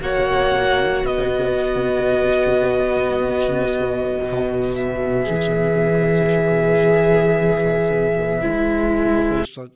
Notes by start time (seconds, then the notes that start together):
0.00 A#3 F#4 C#5 F#5
1.04 B3 B4 D#5
4.21 B2
4.74 E5
5.22 G#4
5.28 E3
8.41 G#3 E4